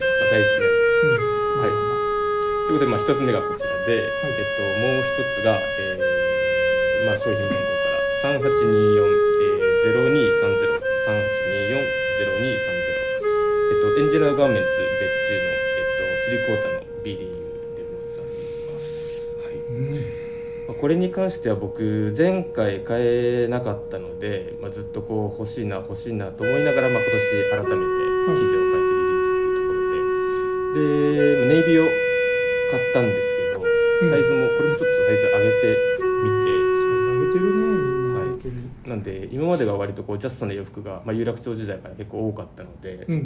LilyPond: \new Staff \with { instrumentName = "clarinet" } { \time 4/4 \tempo 4 = 50 c''8 ais'8 gis'2 cis''4~ | cis''4 c''4 cis''4 gis'4 | ais'4 c''2 gis'4 | c''2 ais'2~ |
ais'1~ | ais'2 b'4 fis'4~ | fis'2 b'2 | ais'4 b'4 fis'2 | }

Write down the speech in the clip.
まあ大好きなんで。うん。まあまあまあ、ということで、まあ、一つ目がこちらで、はい。えっと、もう一つが、えーまあ、商品番号から3824、えー、0230 3824-0230 えっとエンジニアガーメンツ別注の、えっと、スリークォーターの BDU でございます、はい。うん。まあこれに関しては僕前回買えなかったので、まあ、ずっとこう欲しいな欲しいなと思いながら、まあ、今年改めてはい。記事を書いてリリースっていうところで、でネイビーを買ったんですけどうん。サイズも、これもちょっとサイズ上げてみて、サイズ上げてるねみんなはい。本当に、なんで今までが割とこうジャストな洋服が、まあ、有楽町時代から結構多かったので、うん。